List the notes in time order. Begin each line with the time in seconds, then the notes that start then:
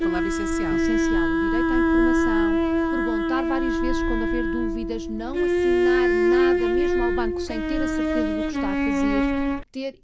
0.00 E4
5.33 F4
7.49 D#4
8.52 C#4